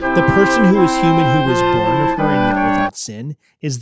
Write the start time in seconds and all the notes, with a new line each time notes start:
0.00 C3 E4 G4 C5
0.73 C4 C5 G5
1.44 F3 F4 A5
1.81 E4
2.16 G3 D4 B4 G5
2.55 C#5